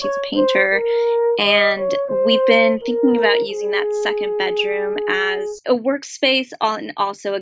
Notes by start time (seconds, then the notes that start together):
0.00 C#5
0.35 C5
0.72 A#4
1.41 D#5
1.76 C#5
2.07 C5
2.81 A#4
3.48 G#4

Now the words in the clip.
He's a painter, and we've been thinking about using that second bedroom as a workspace and also a